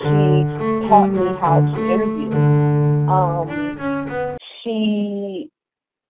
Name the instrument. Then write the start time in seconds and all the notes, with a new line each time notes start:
double bass
0.03 D3
0.59 A3
0.87 G3
1.16 F#3
1.45 D3
1.76 A3
2.32 D3
3.48 D4
3.78 C#4
4.08 B3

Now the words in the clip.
She taught me how to interview. Um, she